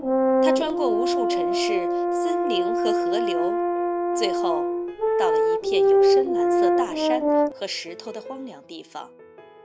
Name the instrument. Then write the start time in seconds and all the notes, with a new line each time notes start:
horn
0.00 C4
0.65 F4
4.99 A4
5.62 G4
6.25 F4
6.88 D#4
7.19 D4